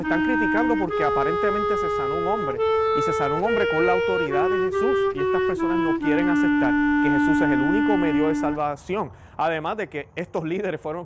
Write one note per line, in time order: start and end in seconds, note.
0.00 0.86 D#4
0.87 2.56 G#4
2.56 3.42 A4
3.43 4.28 A#4
4.28 4.70 F#4
4.70 5.13 G4
5.14 5.56 F#4
5.56 5.98 E4
5.99 8.56 D4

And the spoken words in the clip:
están criticando porque aparentemente se sanó un hombre y se sanó un hombre con la autoridad de Jesús y estas personas no quieren aceptar que Jesús es el único medio de salvación, además de que estos líderes fueron